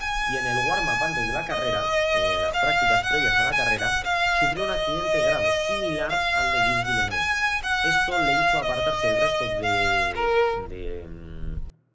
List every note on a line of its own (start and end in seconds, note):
0.00 1.49 G#5
1.49 2.51 D#5
2.53 3.03 F5
3.03 3.52 F#5
3.52 3.77 G#5
3.78 4.04 F#5
4.04 4.55 F5
4.56 6.09 D#5
6.09 6.84 F5
6.84 7.10 F#5
7.10 7.61 G#5
7.63 8.11 F#5
8.11 8.62 F5
8.62 9.62 D#5
9.62 10.13 F5
10.15 10.65 A#4